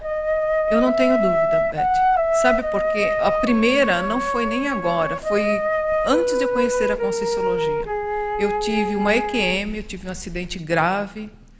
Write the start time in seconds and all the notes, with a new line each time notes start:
0.00 D#5
0.85 E5
1.75 F#5
2.16 E5
2.60 D#5
3.46 C#5
5.22 D#5
6.09 B4
6.98 A#4
7.85 G#4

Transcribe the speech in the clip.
Eu não tenho dúvida, Beth. Sabe por quê? A primeira não foi nem agora, foi antes de eu conhecer a Conscienciologia. Eu tive uma EQM, eu tive um acidente grave,